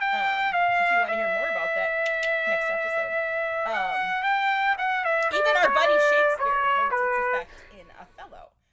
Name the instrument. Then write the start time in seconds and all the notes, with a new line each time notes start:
trumpet
0.00 G5
0.53 F5
1.07 E5
3.73 F#5
4.22 G5
4.78 F#5
5.04 E5
5.32 D5
5.62 C#5
5.83 D5
6.38 C#5
6.91 B4